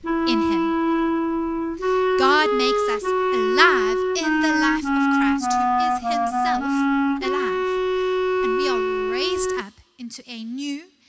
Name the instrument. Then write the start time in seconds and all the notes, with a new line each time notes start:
clarinet
0.03 E4
1.79 F#4
2.39 G#4
3.01 F#4
4.19 D#4
4.81 C#4
5.39 B3
6.01 A#3
6.30 B3
6.59 C#4
7.20 F#4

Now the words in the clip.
in him. God makes us alive in the life of Christ, who is himself alive. And we are raised up into a new,